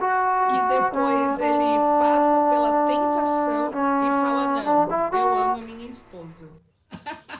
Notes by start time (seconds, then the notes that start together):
0.00 F#4
0.92 C#4
1.38 D4
3.71 C#4
4.64 D4
4.90 E4
5.11 F#4